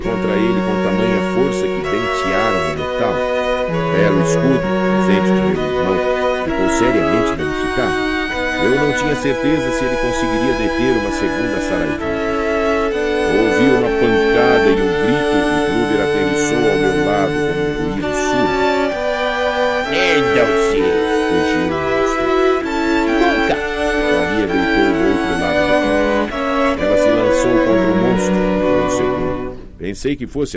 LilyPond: <<
  \new Staff \with { instrumentName = "violin" } { \time 4/4 \tempo 4 = 65 cis''2 e''4 dis''4 | cis''2 dis''4 e''4 | fis''2 gis''2~ | gis''4 e''4 fis''4 g''4 |
fis''2.~ fis''8 a''8~ | a''8 g''2 fis''4 e''8~ | e''8 a''8 g''8 fis''4 g''8 fis''4~ | fis''8 e''8 d''8 cis''4 b'4. | }
  \new Staff \with { instrumentName = "violin" } { \time 4/4 ais'2 cis''4 b'4~ | b'4 ais'4 b'4 ais'8 gis'8 | fis'4 b'2.~ | b'4 a'2.~ |
a'2.~ a'8 d''8~ | d''4. e''4 b'4.~ | b'8 a'2. d''8 | b'8 cis''8 b'4 ais'4 fis'4 | }
  \new Staff \with { instrumentName = "viola" } { \time 4/4 fis'1 | gis'4 fis'2 e'4 | dis'2 e'2~ | e'2 d'4 cis'4 |
d'2.~ d'8 fis'8~ | fis'8 b'4 a'2 g'8 | fis'8 e'4 d'4 e'4 d'8~ | d'8 cis'8 d'8 e'4 d'4. | }
  \new Staff \with { instrumentName = "cello" } { \time 4/4 fis2 ais4 b4 | e4 fis4 b4 cis'4 | dis'4 b4 e'2 | d'4 cis'4 b4 a4 |
d'4 d2~ d8 d'8 | cis'8 b4 cis'4 dis'4 e'8~ | e'8 cis'4 d'8 b16 d'16 cis'4 b8 | gis8 ais8 b4 fis4 b,4 | }
>>